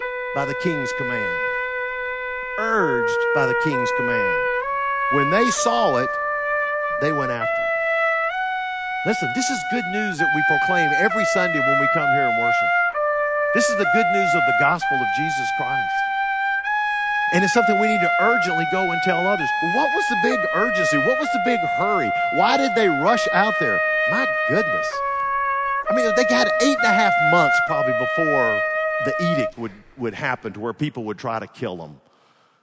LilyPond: \new Staff \with { instrumentName = "trumpet" } { \time 4/4 \tempo 4 = 65 b'2. ais'4 | b'4 cis''4 d''2 | e''4 fis''2 g''4 | e''4 f''4 d''4 f''4 |
g''2 gis''4 f''4 | fis''4 gis''4 dis''4 f''4~ | f''4 dis''2 cis''4 | dis''4 f''4 dis''2 | }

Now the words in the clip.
by the king's command urged by the king's command. When they saw it, they went after it. Listen, this is good news that we proclaim every Sunday when we come here and worship. This is the good news of the gospel of Jesus Christ. And it's something we need to urgently go and tell others. What was the big urgency? What was the big hurry? Why did they rush out there? My goodness. I mean, they got eight and a half months probably before the edict would, would happen to where people would try to kill them.